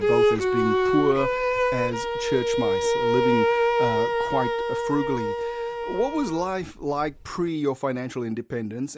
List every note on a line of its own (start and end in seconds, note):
0.00 0.38 G#4
0.39 1.15 F#4
1.16 1.91 B4
1.91 6.47 A#4